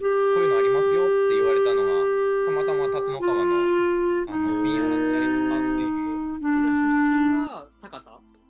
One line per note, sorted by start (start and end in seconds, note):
0.00 3.19 G4
3.19 4.26 F4
4.27 6.40 D#4
6.40 7.47 D4